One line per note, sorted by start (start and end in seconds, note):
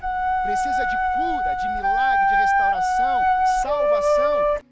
0.00 1.82 F#5
1.82 2.73 G5
2.73 3.65 F#5
3.66 4.58 D5